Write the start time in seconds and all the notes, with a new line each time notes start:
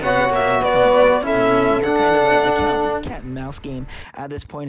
0.00 B3 F#4 C#5 F#5
0.29 A#3 E5
0.60 B3 B4 D5
1.21 C#4 E4 A4 E5
1.82 D4 F#5